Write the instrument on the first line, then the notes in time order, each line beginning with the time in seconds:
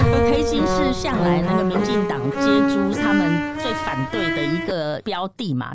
double bass
0.00 A#3
0.57 F#3
1.17 F3
1.45 F#3
1.78 G#3
2.33 C#4
2.96 D4
3.55 D#4
4.10 E4